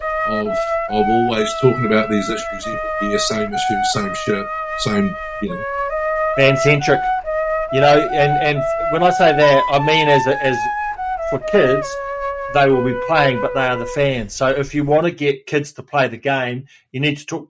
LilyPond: \new Staff \with { instrumentName = "flute" } { \time 4/4 \tempo 4 = 137 dis''4 e''4 fis''4 e''4~ | e''2 dis''4. e''8 | fis''4 dis''2.~ | dis''8 cis''4 dis''4 e''4 fis''8~ |
fis''8 dis''4 e''4 fis''4 e''8~ | e''8 fis''4 b''8. a''4~ a''16 gis''8~ | gis''4 fis''8 e''8 dis''4 cis''4~ | cis''4 b'2. | }